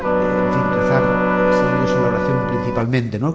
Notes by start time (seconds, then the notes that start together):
0.00 B2 F#3 D4 B4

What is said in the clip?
eh, en fin, rezar, estar unidos en la oración principalmente, ¿no?